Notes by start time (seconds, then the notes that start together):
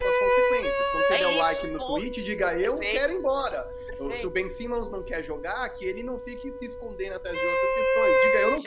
0.00 B4
0.62 C#5
1.83 B4
7.34 C5